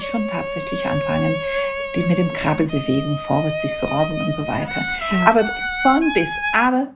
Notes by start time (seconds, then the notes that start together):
0.00 C#5
2.69 D#5
4.67 F#5
5.00 E5
5.38 F#5
6.01 G#5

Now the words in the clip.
schon tatsächlich anfangen, die mit dem Krabbelbewegung vorwärts sich zu robben und so weiter. Ja. Aber von bis, aber